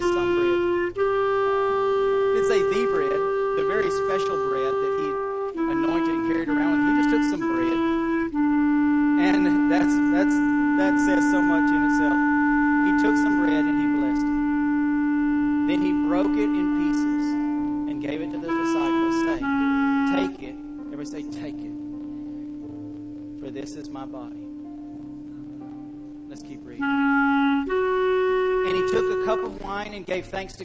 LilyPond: \new Staff \with { instrumentName = "clarinet" } { \time 4/4 \tempo 4 = 65 f'4 g'2.~ | g'2 e'4 d'4 | e'4 d'2.~ | d'1~ |
d'1 | e'4 cis'4 d'2~ | d'1~ | d'4 cis'4 fis'2 | }